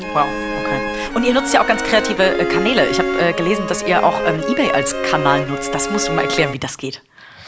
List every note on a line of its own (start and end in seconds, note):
0.00 1.09 G#3
0.00 1.07 D#4
0.00 1.09 C5
0.00 1.10 G#5
1.07 1.62 A#3
1.07 1.61 C#4
1.07 2.20 A#4
1.07 2.17 F#5
1.62 2.16 C4
1.62 2.17 D#4
2.17 3.25 C#4
2.17 2.72 F4
2.17 2.74 G#4
2.17 3.26 F5
2.72 3.27 F#4
2.72 3.83 C#5
3.25 4.34 G#3
3.25 4.92 G#4
3.25 4.38 D#5
3.83 4.37 C5
4.35 6.53 C#4
4.35 4.90 C#5
4.90 5.47 F#4
4.90 5.45 C5
4.90 5.44 D#5
5.47 6.54 G#4
5.47 6.54 C#5
5.47 6.54 F5